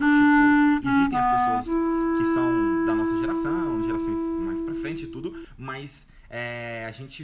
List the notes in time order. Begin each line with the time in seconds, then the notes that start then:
0.00 D4
0.82 C#4
1.10 B3
1.63 E4